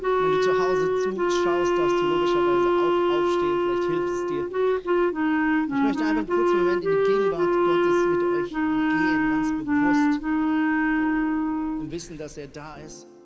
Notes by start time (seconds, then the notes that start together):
0.00 F#4
1.15 F4
4.50 F#4
4.84 F4
5.11 D#4
5.67 C#4
5.93 D#4
6.27 F4
6.82 G4
7.35 F4
8.50 D#4
9.63 D4
10.19 D#4